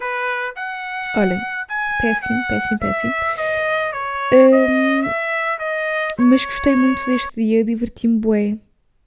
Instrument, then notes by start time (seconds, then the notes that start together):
trumpet
0.00 B4
0.55 F#5
1.68 G#5
2.21 F#5
2.80 E5
3.36 D#5
3.92 C#5
4.51 D#5
5.02 E5
5.58 D#5
6.18 C#5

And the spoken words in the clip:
Olhem, péssimo, péssimo, péssimo. Um, mas gostei muito deste dia, diverti-me bué.